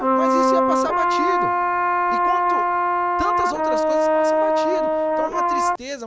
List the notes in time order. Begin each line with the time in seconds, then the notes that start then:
0.00 C4
0.89 F4
3.54 D#4
5.31 F4